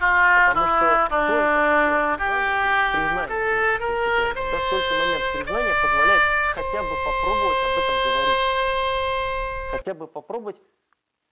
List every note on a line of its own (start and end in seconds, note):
0.00 0.55 F4
0.55 1.09 E4
1.10 2.18 D4
2.18 3.27 G4
3.28 3.79 A4
3.79 4.34 A#4
4.35 5.44 C5
5.46 6.55 D5
6.56 9.82 C5